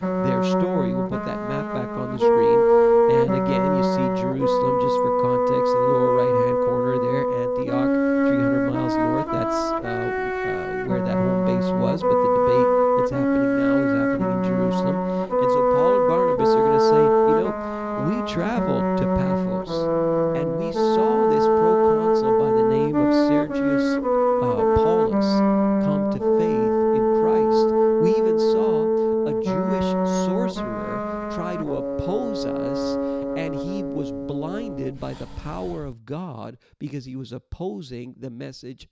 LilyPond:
\new Staff \with { instrumentName = "bassoon" } { \time 4/4 \tempo 4 = 55 fis4 gis4 ais4 fis4 | b2. cis'4 | dis'8 e'8 fis'4 fis4 b4 | cis'4 fis4 b4 a4 |
gis4 fis4 e4 a4~ | a4 d'8 cis'8 b8 a8 g4 | a2. fis4 | gis4 cis2. | }